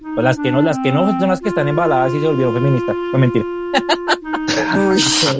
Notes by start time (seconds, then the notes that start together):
0.00 D#4
0.35 D4
0.69 C4
1.40 F4
4.21 D#4